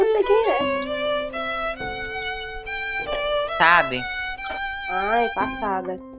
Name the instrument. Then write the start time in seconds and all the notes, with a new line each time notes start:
violin
0.00 A4
0.22 B4
0.43 C#5
0.86 D5
1.32 E5
1.76 F#5
2.66 G5
3.06 D5
3.48 E5
3.95 F#5
4.37 G5